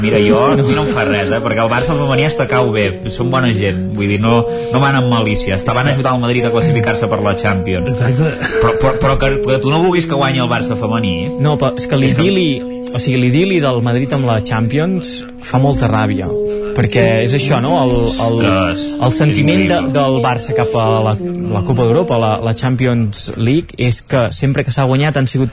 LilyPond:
\new Staff \with { instrumentName = "tuba" } { \time 4/4 \tempo 4 = 85 gis2 cis'8 b8 ais8 gis8 | fis8 f8 fis4 ais4 b4~ | b4 ais2 b4 | a4 gis4 e4 b4~ |
b1~ | b2 c'4 gis4 | g4 c'4 d'4 dis'8 d'8 | c'8 ais8 a8 g8 f4 ais4 | }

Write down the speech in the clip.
Mira, jo no. no em fa res, eh? Perquè el Barça femení està cau bé, són bona gent, vull dir, no, no van amb malícia, estaven a ajudar el Madrid a classificar-se per la Champions. Exacte. Però, però, però que, que tu no vulguis que guanyi el Barça femení... No, però és que l'idili... O sigui, l'idili del Madrid amb la Champions fa molta ràbia. perquè és això, no? El, el, Ostres, el sentiment de, del Barça cap a la, la Copa d'Europa, la, la Champions League, és que sempre que s'ha guanyat han sigut